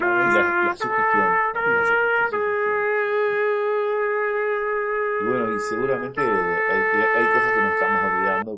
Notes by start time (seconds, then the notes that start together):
0.00 F4
0.80 A4
1.55 A#4
2.31 G#4
6.16 A4